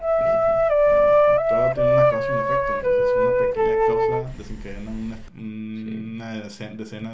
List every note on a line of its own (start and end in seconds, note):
0.00 0.69 E5
0.69 1.37 D5
1.37 1.73 E5
1.76 2.10 D5
2.10 2.82 C#5
2.82 3.54 B4
3.55 4.26 A4